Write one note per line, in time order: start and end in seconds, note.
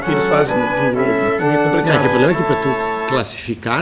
0.00 0.46 F#3
0.00 0.45 C#4
0.00 0.48 A4
0.00 0.47 F#5
0.46 0.92 B3
0.46 0.92 D4
0.46 0.93 B4
0.46 0.93 G#5
0.92 1.37 C#4
0.92 1.39 E4
0.92 1.84 A4
0.92 1.38 E5
1.38 1.84 D4
1.38 2.30 D4
1.38 1.84 F#5
1.84 2.30 B3
1.84 2.28 B4
1.84 2.29 G#5
2.28 3.22 A3
2.28 3.21 E4
2.28 3.19 C#5
2.28 3.20 A5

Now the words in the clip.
que eles fazem no Ringworld. Né? É meio complicado. É, que o problema é que para tu classificar